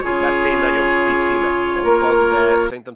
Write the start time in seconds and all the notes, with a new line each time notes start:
0.00 C#3 F4 G#4 C#5
1.83 A#3 A#4